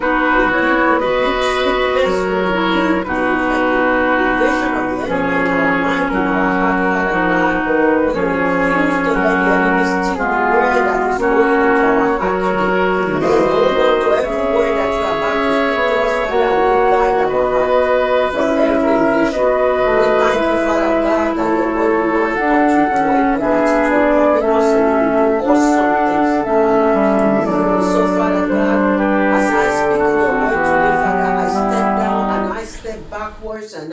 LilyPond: <<
  \new Staff \with { instrumentName = "flute" } { \time 4/4 \tempo 4 = 59 b'8 cis''8 dis''4 cis''4 b'4~ | b'4 cis''4 ais'4. b'8 | cis''4 ais'4 gis'8 fis'8 cis''4~ | cis''4 dis''4 e''2 |
fis''4 dis''4 e''4 dis''4 | e''4 cis''4 fis''4 e''8 d''8 | e''4 fis''4 e''4 d''4 | c''8 b'8 a'4 g'2 | }
  \new Staff \with { instrumentName = "oboe" } { \time 4/4 fis'4 b'4 ais'4 fis'4~ | fis'4 gis'4 fis'2 | gis'4 fis'4 f'4 fis'4 | ais'4 c''4 cis''2~ |
cis''4 b'4. ais'8 b'4~ | b'4 a'2 gis'4 | a'1~ | a'8 g'4 fis'4. e'8 dis'8 | }
  \new Staff \with { instrumentName = "clarinet" } { \time 4/4 dis'8 e'8 fis'4. e'8 dis'4~ | dis'4 cis'2 dis'4 | cis'2 b4 cis'4 | fis'2 gis'2 |
fis'2 e'4 fis'4 | e'2 d'8 cis'8 d'4 | cis'4 d'4 cis'4 d'4~ | d'4.~ d'16 c'16 b2 | }
  \new Staff \with { instrumentName = "bassoon" } { \time 4/4 b2 fis4 b,4~ | b,4 f4 fis4 f8 dis8 | f4 fis4 gis4 ais4 | fis4 e8 dis8 cis4 cis'8 b8 |
ais4 b4 cis'4 b8 a8 | gis4 a4 d'8 cis'8 b4 | a4 d'4 a8 g8 fis4 | g4 d4 e8 fis8 g4 | }
>>